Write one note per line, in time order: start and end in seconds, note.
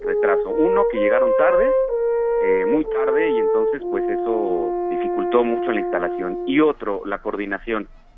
0.00 0.45 G#4
0.45 0.93 A#4
0.93 1.88 C5
1.88 2.83 A#4
2.84 3.79 A4
3.79 6.65 F4